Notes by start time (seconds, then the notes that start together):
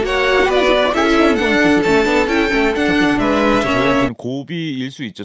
0.00 A#3 F#4 C#5 F#5
0.45 B3 B4 D5
0.93 C#4 E4 A4 E5
1.35 D4 F#5
1.82 A3 C#4 A5
2.04 B3 D4
2.27 C#4 E4 G5
2.49 A3 C#4
2.75 D4 F#5
3.19 G#3 B4 E5
3.63 A#3 C#4 C#5